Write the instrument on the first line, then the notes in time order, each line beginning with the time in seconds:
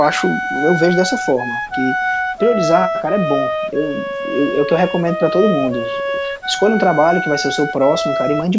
clarinet
0.00 F#5
1.35 G#5
1.69 F#5
2.37 E5
3.03 D#5
3.71 C#5
5.05 D#5
5.70 C#5
6.41 F#5
7.77 E5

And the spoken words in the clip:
acho, eu vejo dessa forma, que priorizar, cara, é bom. Eu, eu, é o que eu recomendo para todo mundo. Escolha um trabalho que vai ser o seu próximo, cara, e mande